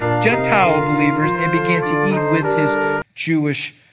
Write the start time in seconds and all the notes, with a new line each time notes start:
0.00 A#2 D4 A#4 F5
0.31 C3 D#4
0.60 D3 F4
0.89 D#3
1.21 F3 C5
1.52 A4
1.81 D3 D5
2.10 D#4 C5
2.42 G3 D4 A#4
2.70 A4